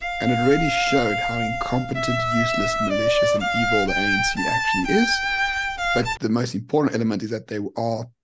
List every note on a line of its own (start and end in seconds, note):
0.01 1.94 F5
1.94 2.90 E5
2.90 3.38 D5
3.40 3.87 F5
3.87 4.36 G5
4.36 4.84 A5
4.84 5.77 G5
5.77 6.01 F5
6.05 6.17 A5